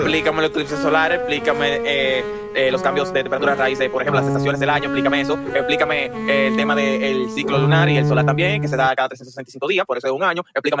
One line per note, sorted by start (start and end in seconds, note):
0.00 0.68 G#3
0.71 1.02 C#4
1.02 1.36 B3
1.37 2.03 A#3
2.03 2.71 G#3
2.72 3.40 F#3
3.43 4.08 G#3
4.08 4.77 C#3
4.77 5.45 C#4
5.49 6.13 B3
6.13 7.50 A3
7.51 8.87 D3